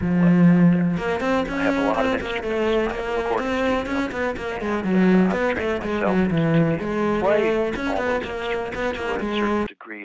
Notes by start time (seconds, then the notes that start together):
0.01 F3
0.97 A#3
1.20 C4
1.48 C#4
1.94 C4
2.20 A#3
2.43 A3
2.89 A#3
3.38 C4
3.86 C#4
4.11 B3
4.37 A#3
4.61 G#3
4.84 F#3
5.31 B3
5.57 A3
5.82 G#3
6.05 F#3
6.30 E3
6.79 G#3
7.24 A3
7.76 C#4
7.97 B3
8.24 A#3
8.74 B3
8.95 A#3
9.20 G#3